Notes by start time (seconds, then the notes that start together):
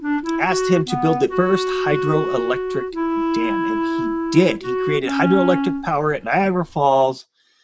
0.00 D4
0.22 E4
0.42 F#4
0.84 B3
1.27 F#4
2.92 E4
4.60 F#4
5.01 C#4